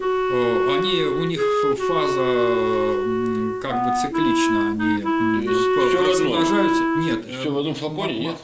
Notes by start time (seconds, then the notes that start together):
0.00 F#4
1.35 G#4
1.76 F#4
3.67 B3
4.10 E4
4.76 D#4
5.02 E4
5.43 F#4
6.32 E4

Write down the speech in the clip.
Они, у них фаза как бы циклична, они размножаются. Нет, все в одном флаконе, нет?